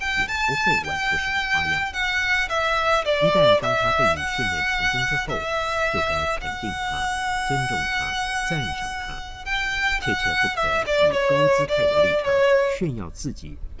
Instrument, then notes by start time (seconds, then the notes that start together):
violin
0.00 G5
0.27 A5
0.84 G5
1.93 F#5
2.48 E5
3.05 D5
3.63 E5
4.16 F#5
5.29 E5
6.40 F#5
9.45 G5
10.01 F#5
10.56 E5
10.86 D5
11.12 C#5
11.68 D5
12.23 C#5